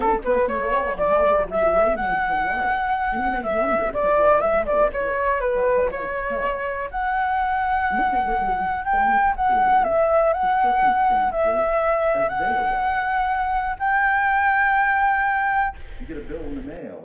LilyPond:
\new Staff \with { instrumentName = "flute" } { \time 4/4 \tempo 4 = 122 a'8 b'8 cis''4 d''4 e''4 | fis''2. e''4 | d''4 e''8 d''8 cis''4 b'4 | cis''2 fis''2~ |
fis''2 g''4 fis''4 | e''4 fis''2 e''4~ | e''4 fis''2. | g''1 | }